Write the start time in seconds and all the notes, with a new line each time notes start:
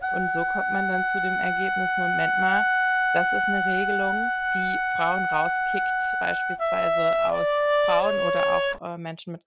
0.00 F#5
6.58 E5
7.30 D5
8.01 C#5